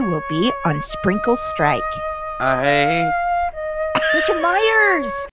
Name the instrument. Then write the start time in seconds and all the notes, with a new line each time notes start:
flute
0.00 C#5
0.88 D#5
2.62 F5
3.53 D#5
4.39 C#5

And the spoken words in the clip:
will be on sprinkle strike. I Mr. Myers,